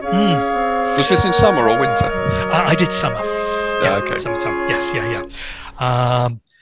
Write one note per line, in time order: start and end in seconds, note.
0.00 0.52 C#4
0.00 1.07 G#4
0.00 3.16 C#5
0.00 1.07 F5
0.52 1.05 C4
1.06 1.59 A#3
1.06 3.18 A#4
1.06 1.59 F#5
1.59 2.11 G#3
1.59 2.09 F5
2.09 3.17 F#3
2.09 4.19 D#5
3.16 4.21 G#3
3.16 3.97 G#4
3.16 4.22 C5
3.97 4.23 F#4
4.21 5.27 C#3
4.21 5.28 F4
4.21 5.29 G#4
4.21 5.28 C#5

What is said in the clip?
Mm. Was this in summer or winter? I, I did summer. Ah, yeah, okay. Summertime. Yes, yeah, yeah. Um,